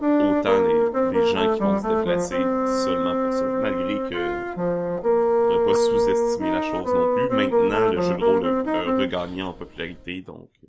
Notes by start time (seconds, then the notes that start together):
0.00 D4
0.45 A#3
0.93 C4
1.13 A#3
1.34 A3
1.58 G3
1.82 A3
2.04 F3
2.30 C4
4.12 F4
4.56 F3
5.02 A#3
6.38 D#4
6.83 B3
7.28 C4
7.50 A#3
7.70 A3
7.95 F3
8.19 A#3
8.42 C4
8.65 D#4
8.84 C4